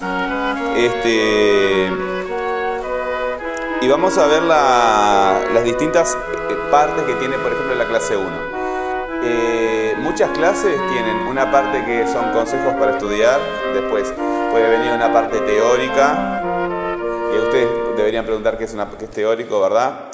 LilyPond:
<<
  \new Staff \with { instrumentName = "flute" } { \time 4/4 \tempo 4 = 106 fis''4 f''4 dis''4 cis''4 | fis''4 dis''4 b'4 cis''4 | dis''4 e''4 dis''4 e''4~ | e''2. fis''4 |
gis''2. ais''4 | gis''4 fis''4 f''4 dis''4~ | dis''4 f''4 g''4 dis''4 | f''4. dis''8 d''2 | }
  \new Staff \with { instrumentName = "oboe" } { \time 4/4 ais'8 b'8 cis''4. b'8 ais'8 b'8 | cis''4 b'4 gis'4 ais'4 | b'4 cis''4 b'2~ | b'1~ |
b'2 cis''2 | c''4 ais'4 gis'8 ais'8 c''4~ | c''4 ais'2 c''4~ | c''4 ais'8 a'8 ais'2 | }
  \new Staff \with { instrumentName = "clarinet" } { \time 4/4 cis'4. fis'2~ fis'8~ | fis'2 e'2 | fis'2. gis'4~ | gis'2. fis'4 |
e'4. dis'8 f'4 fis'8 f'8 | dis'4 cis'8 dis'8 f'8 g'8 gis'4 | g'4 f'4 dis'8 f'8 g'4 | c'4 f'2. | }
  \new Staff \with { instrumentName = "bassoon" } { \time 4/4 fis8 gis8 ais4 b4 fis4 | ais4 b4 e'8 dis'8 cis'4 | b4 ais4 b4 e4~ | e2. dis'4 |
e'4 gis4 cis'4 fis4 | gis4 ais8 c'8 cis'4 gis4 | c'4 d'4 dis'8 d'8 c'8 ais8 | a8 g8 f4 ais2 | }
>>